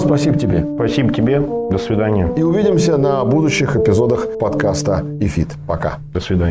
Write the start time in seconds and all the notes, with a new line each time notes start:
0.00 D4
1.46 A#3
2.22 B3
2.60 A3
2.97 G3
3.73 A3
4.47 D3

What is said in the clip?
спасибо тебе. Спасибо тебе. До свидания. И увидимся на будущих эпизодах подкаста «ИФИТ». Пока. До свидания.